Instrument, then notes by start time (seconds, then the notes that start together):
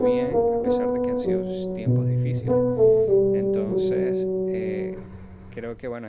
tuba
0.00 B3
0.33 A#3
0.64 B3
1.24 F#3
1.85 B2
2.47 B3
2.77 A3
3.07 G3
3.70 F#3